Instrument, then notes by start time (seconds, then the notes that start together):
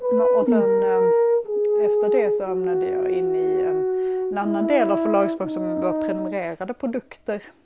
horn
0.00 B4
0.46 A#4
1.44 G#4
2.45 F#4
4.41 E4
5.41 D#4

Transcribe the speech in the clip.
Och sen mm. efter det så hamnade jag in i en, en annan del av förlagsbranschen som var prenumererade produkter.